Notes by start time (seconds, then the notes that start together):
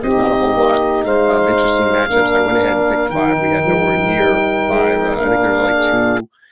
0.00 C4 D#4 G4 D#5
0.53 A#3
1.04 G#3 C5 F5
2.08 A#3 D4 A#4
3.09 D#3 D#4 G5
3.64 F3
4.18 G3
4.67 G#3
5.18 A#3 D4 F5
5.72 G#4